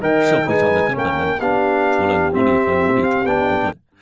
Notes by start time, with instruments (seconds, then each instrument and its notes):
0.00 tuba D#3, trombone A#4, horn D#5, trumpet G5
0.45 tuba G#3, trombone D#4, horn B4, trumpet G#5
0.91 tuba A#3, trombone C#4, horn A#4
0.98 trumpet G5
1.38 tuba B3, trombone D4, horn G4, trumpet F5
2.32 trombone C4, tuba C4, trumpet E5
3.03 trumpet F5
3.25 tuba B3, trombone D4, trumpet G5